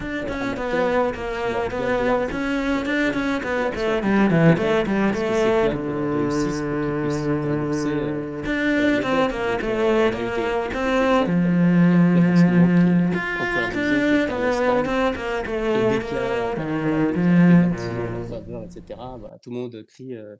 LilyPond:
\new Staff \with { instrumentName = "cello" } { \time 4/4 \tempo 4 = 105 d'8 cis'8 b4 ais4 b4 | cis'4 d'8 cis'8 b8 a8 g8 e8 | a8 g8 a4 d2~ | d2~ d8. d'4 c'16~ |
c'16 ais8 a4 ais4 c'4 f16~ | f2. f'4 | d'4 b4 c'8 ais8 a4 | ais4 dis4 f4 ais,4 | }